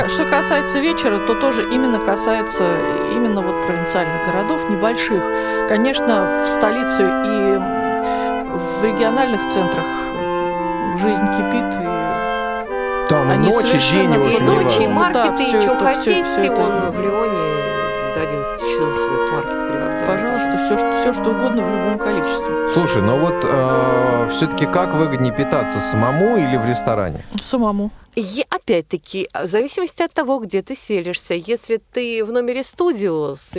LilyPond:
<<
  \new Staff \with { instrumentName = "flute" } { \time 4/4 \tempo 4 = 71 cis''4 d''4 cis''4 b'4~ | b'2 c''4 d''4 | e''4 f''4 g''2 | a''4 g''8 f''4. g''4~ |
g''4 gis''4 g''4 f''4 | dis''2 cis''4 dis''4 | f''4 dis''4 cis''4 c''4 | ais'4 dis''2 f''4 | }
  \new Staff \with { instrumentName = "oboe" } { \time 4/4 a'4 b'4. a'4. | gis'2 a'4 g'4~ | g'4 a'8 b'8 c''2~ | c''4 b'4 c''4 d''4 |
c''2 ais'4 gis'8 ais'8 | c''2 ais'4. gis'8~ | gis'8 cis''8 ais'8 c''8 f'8 ais'4 a'8 | f'4 ais'4 gis'2 | }
  \new Staff \with { instrumentName = "clarinet" } { \time 4/4 fis'4 e'2 fis'4 | e'2. d'4 | c'2~ c'8 d'8 e'4 | f'8 e'8 d'4 a'4 g'8 f'8 |
dis'4 f'8 dis'8 cis'8 dis'8 f'8 g'8 | gis'2 f'4 dis'4 | cis'4. c'8 cis'8 dis'8 f'4 | cis'2 c'4 gis4 | }
  \new Staff \with { instrumentName = "bassoon" } { \time 4/4 fis4 gis4 a4 d4 | e2 a4 b4 | c'4 a4 e4 c4 | f4 g4 a4 b4 |
c'4 f4 ais8 c'8 cis'4 | gis2 ais4 c'4 | cis'8 ais8 g8 a8 ais4 f4 | ais8 gis8 fis4 gis4 cis4 | }
>>